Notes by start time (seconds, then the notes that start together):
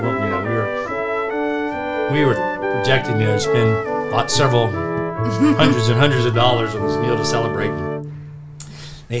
0.00 C4 E4 G4 E5
0.21 A4
0.30 F4
0.42 B3 G4 B4 D5
0.84 C#4 E4 A4 E5
1.29 D4 F#5
1.71 B3 B4 G5
1.94 A3
2.12 G3 C5 A5
2.36 F#3
2.55 G3 B4
2.61 G5
3.00 D3 A4 F#5
3.21 B3
3.42 A3 C#4 E5
3.84 B3 D4 D5
4.07 C#4
4.29 B2 D4 G#4
4.52 F#4
4.69 E3 E4 G#4
5.15 A2 A4 C#5
6.31 C#4 E4 E5
6.75 D3 A3 F#4 D5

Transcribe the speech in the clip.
well, you know, we were we were projected, you know, to spend lot several hundreds and hundreds of dollars on this meal to celebrate. And they